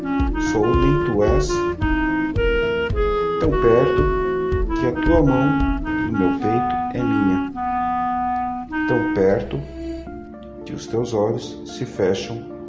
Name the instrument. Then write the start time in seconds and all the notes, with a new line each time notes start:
clarinet
0.00 C#4
0.31 D#4
0.59 F4
1.18 F#4
1.45 F4
1.77 D#4
2.34 A#4
2.92 G#4
3.49 F#4
4.65 E4
4.92 D#4
5.22 C#4
5.81 D#4
6.10 C#4
6.38 B3
6.94 C#4
7.52 B3
8.68 D#4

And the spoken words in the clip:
sou nem tu és, tão perto que a tua mão no meu peito é minha, tão perto que os teus olhos se fecham